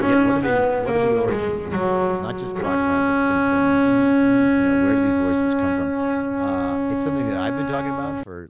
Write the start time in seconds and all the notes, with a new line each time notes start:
0.00 C#4
0.42 B3
0.86 A#3
1.30 G#3
1.72 F#3
2.62 C#4